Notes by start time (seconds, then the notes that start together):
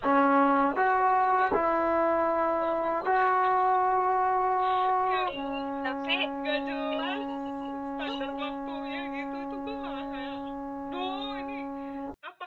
0.03 C#4
0.76 F#4
1.53 E4
3.05 F#4
5.32 C#4